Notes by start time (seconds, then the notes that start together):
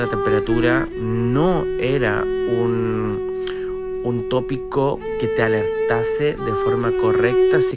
0.00 G4
0.47 E4
0.91 F#4
5.00 A4
6.37 G4
6.81 F#4